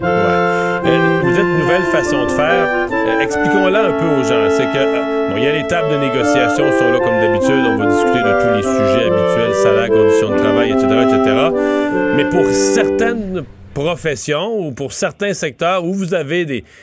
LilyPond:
<<
  \new Staff \with { instrumentName = "clarinet" } { \time 4/4 \tempo 4 = 146 f''2 g''4 a''4~ | a''2 g''4 a''8 g''8 | fis''4 e''2.~ | e''2. f''4 |
g''4 a''4 g''4 f''4~ | f''4 e''4 d''2 | c''4 d''4 e''2 | d''4 c''4 b'2 | }
  \new Staff \with { instrumentName = "horn" } { \time 4/4 c''1~ | c''4 d''2 a'4~ | a'1~ | a'2 cis''4 d''4 |
c''2~ c''8 ais'8 a'4 | d''4 c''2 b'4 | a'4 g'2.~ | g'4 a'4 g'2 | }
  \new Staff \with { instrumentName = "clarinet" } { \time 4/4 a'2 g'4 f'4~ | f'2 g'8 f'8 e'4 | d'4 cis'2.~ | cis'2 a'2 |
g'4 f'4 e'4 f'4 | g'2 a'4 g'4 | e'4 d'4 c'2 | d'1 | }
  \new Staff \with { instrumentName = "tuba" } { \time 4/4 f2 e4 f4 | f'8 e'8 d'8 c'8 b4 cis'4 | d'4 a2.~ | a2. d'4 |
e'4 f'4 c'4 d'8 c'8 | b4 c'4 f4 g4 | a4 b4 c'2 | b4 fis4 g2 | }
>>